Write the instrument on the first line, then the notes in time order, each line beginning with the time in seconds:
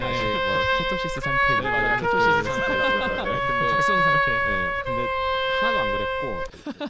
oboe
0.00 C5
1.21 C#5
1.63 G#4
2.02 A#4
2.44 C5
3.23 C#5
4.84 C5